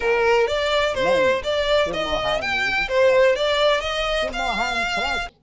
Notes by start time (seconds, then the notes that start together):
0.00 A#4
0.47 D5
0.94 C5
1.43 D5
1.93 D#5
2.41 G5
2.88 C5
3.35 D5
3.80 D#5
4.32 F5